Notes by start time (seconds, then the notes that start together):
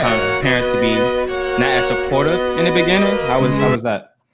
0.00 A#3 F#4 C#5 F#5
0.42 B3 B4 D#5
1.27 A#3 C#5 F#5
2.11 B3 B4 D#5
2.96 A#3
3.35 G#3 G#4
3.58 E5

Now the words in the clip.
sometimes parents could be not as supportive in the beginning. How was how Mhm. was that?